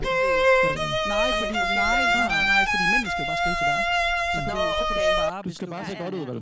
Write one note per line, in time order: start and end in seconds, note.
0.03 0.76 C5
0.76 1.52 D#5
1.53 2.29 F5
2.29 2.66 G5
2.66 3.04 G#5
3.04 4.55 F5
4.55 5.30 D#5